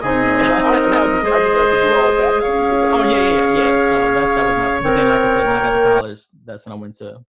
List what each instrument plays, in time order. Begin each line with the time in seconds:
0.00 bassoon C4, clarinet D#4, oboe G#4, flute D#5
0.65 oboe A#4
1.21 bassoon G#3, clarinet G#4, oboe C5
2.39 oboe C#5, flute F5
2.46 bassoon C#4
4.83 bassoon C4, clarinet A#4, flute G5
5.45 bassoon A#3